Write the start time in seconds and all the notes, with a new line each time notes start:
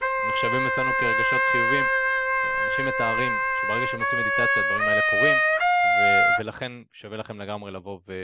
0.01 C5
3.99 C#5
4.78 D#5
5.59 F5